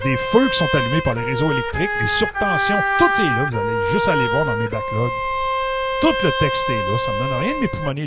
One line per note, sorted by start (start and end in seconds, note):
0.00 1.16 C5
1.16 1.73 A#4
1.73 2.32 G#4
2.34 3.51 G4
3.52 4.70 A#4
4.71 7.91 C5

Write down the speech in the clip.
des feux qui sont allumés par les réseaux électriques, les surtensions, tout est là. Vous allez juste aller voir dans mes backlogs. Tout le texte est là. Ça me donne rien de m'époumoner